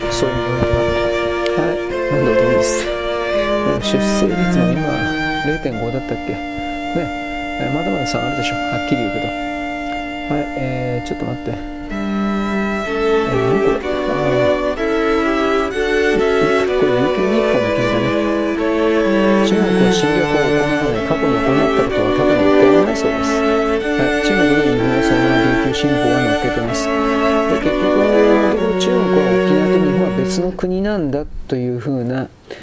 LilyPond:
<<
  \new Staff \with { instrumentName = "violin" } { \time 4/4 \tempo 4 = 63 d''2 c''4 d''4 | dis''8 f''16 dis''16 g''4 f''2~ | f''1~ | f''8 e''2 d''4 e''8~ |
e''8 fis''8 e''8 d''2 cis''8~ | cis''8 fis''4. e''4 d''4 | e''4 fis''4 g''4 fis''4 | e''4 d''4 cis''2 | }
  \new Staff \with { instrumentName = "violin" } { \time 4/4 ais'2 c''4 ais'4~ | ais'1~ | ais'1~ | ais'4. a'8 g'8 fis'4 e'8~ |
e'8 a'4 b'2 a'8~ | a'2~ a'8 g'8 fis'8 d'8 | a'1 | cis''4 fis'8 gis'8 ais'2 | }
  \new Staff \with { instrumentName = "viola" } { \time 4/4 f'1 | dis'2 d'2~ | d'1~ | d'4. cis'4 d'4 a'8 |
g'8 fis'2 e'4.~ | e'4 d'4 cis'4 d'8 g'8 | cis'4 d'4 e'4 d'4 | cis'4 d'8 e'8 fis'2 | }
  \new Staff \with { instrumentName = "cello" } { \time 4/4 ais,4 ais4 a4 ais8 gis8 | g8 f8 dis4 ais2~ | ais1~ | ais8 g4 a4 b4 cis'8~ |
cis'8 d'8 cis'8 b8 a8 gis4 a8 | g8 fis8 d4 a4 b4 | a4 d'4 cis'4 d'4 | a4 b4 fis2 | }
>>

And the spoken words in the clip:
そういう意味においては。はい。まあどうでもいいです。うん、出生率も今0.5だったっけ？ね、まだまだ下がるでしょはっきり言うけど。はい、えー、ちょっと待って、えー、何これ？ああこれ琉球日報の記事だね。中国は侵略を行わない。過去に行ったことはただね一回もないそうです、はい、中国の言い分をそのまま琉球新報は載っけてます。で結局のところ中国は沖縄と日本は別の国なんだというふうな